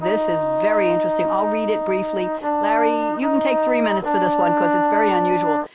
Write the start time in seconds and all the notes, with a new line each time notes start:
0.00 D#4
2.41 D4
3.21 D#4
4.04 D4